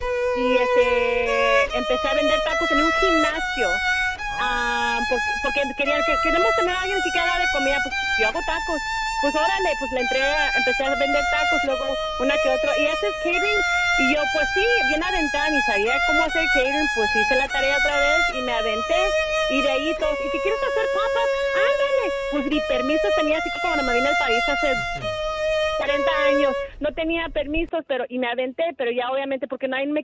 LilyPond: \new Staff \with { instrumentName = "violin" } { \time 4/4 \tempo 4 = 72 b'4. cis''8 dis''4 e''4 | fis''4 gis''2 e''4 | fis''4. g''8 a''2 | g''4 f''4 dis''2 |
f''4 g''4 gis''4 f''8 fis''8 | gis''4 fis''8 f''8 dis''2 | cis''2. dis''4 | f''2 dis''4 cis''4 | }